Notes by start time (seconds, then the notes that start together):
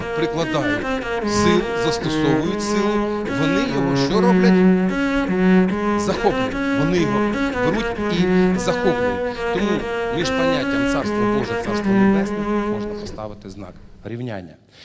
0.00 A#3
0.42 D#4
0.60 D4
0.81 C4
1.02 A#3
1.22 G#3
1.60 A#3
2.03 D#3
2.44 G#3
3.28 C#4
3.69 C#3
4.10 F#3
4.89 C#4
5.28 F#3
5.70 G#3
6.16 A#3
6.30 C4
6.52 C#4
6.98 G#3
7.33 C#4
7.53 B3
7.75 A#3
7.96 G#3
8.18 F#3
8.55 B3
9.36 A#3
9.60 G#3
9.79 A#3
10.22 C4
10.60 C#4
11.03 G#3
11.44 A#3
11.65 G#3
11.83 G3
12.24 G#3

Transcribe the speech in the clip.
прикладають силу, застосовують силу, вони його що роблять? Захоплюють. Вони його беруть і захоплюють. Тому між поняттям Царство Боже, Царство Небесне можна поставити знак рівняння.